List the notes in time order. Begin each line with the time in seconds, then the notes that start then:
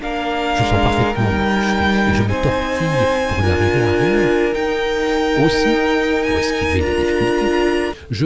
0.00 A#3 D4 A#4 F5
0.58 G#3
1.15 G3 D#4 G5
2.27 C4 C5 G#5
3.41 D4 F4 A#4
4.53 D#4 G5
6.23 G#5
6.79 D4 F4 A#5